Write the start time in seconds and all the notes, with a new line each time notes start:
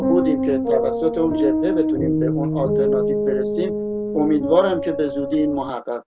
0.00 C4
0.64 A#3
1.30 D#4
1.98 D#3
2.63 G#3
4.40 C#4